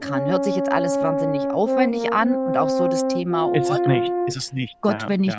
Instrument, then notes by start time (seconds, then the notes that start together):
horn
0.00 C#4
1.63 C4
1.89 A#3
2.18 C4
3.27 F4